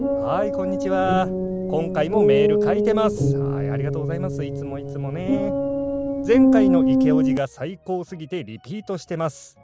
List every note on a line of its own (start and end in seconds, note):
0.00 1.05 C#4
1.08 2.10 F#3
2.10 3.15 G#3
3.20 5.27 C#3
5.27 6.33 C#4
6.33 7.37 C4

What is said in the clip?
はいこんにちは。今回もメール書いてます。はいありがとうございます。いつもいつもね。前回の池おじが最高すぎてリピートしてます。